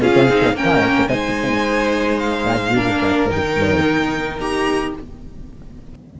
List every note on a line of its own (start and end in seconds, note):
0.00 0.28 C#4
0.00 0.28 F4
0.00 0.55 G#4
0.00 0.56 F5
0.28 0.53 C4
0.28 0.55 D#4
0.53 1.08 A#3
0.53 1.08 C#4
0.53 1.10 A#4
0.53 1.08 G5
1.08 2.74 G#3
1.08 2.73 D#4
1.08 2.75 C5
1.08 2.18 G#5
2.18 3.28 F5
2.74 3.29 A#3
2.74 3.29 D4
2.74 4.96 A#4
3.29 4.37 D#3
3.29 4.39 D#4
3.29 4.39 G5
4.37 4.93 D#4
4.37 4.95 G4
4.37 4.94 A#5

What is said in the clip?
we're going through a trial, but that's a benefit. God uses that for His glory.